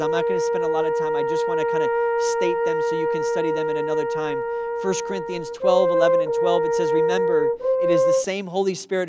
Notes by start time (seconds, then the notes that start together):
0.00 A#4
5.60 C5
6.26 A#4
7.59 C5